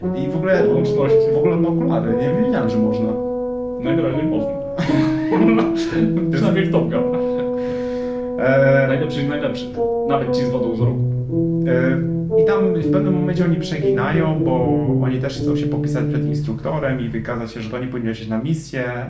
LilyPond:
\new Staff \with { instrumentName = "tuba" } { \time 4/4 \tempo 4 = 117 fis4 gis4 a4 e4 | b2.~ b8 e'8 | dis'8 cis'4 dis'4 e'4 e8~ | e4. b2~ b8~ |
b2. ais4 | b4 b,4 e2 | a4 d4 fis4 g8 fis8 | e8 d8 c4 d2 | }